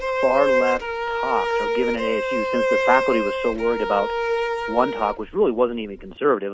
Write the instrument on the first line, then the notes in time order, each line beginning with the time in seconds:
violin
0.00 C5
0.79 A#4
1.97 C5
3.58 A#4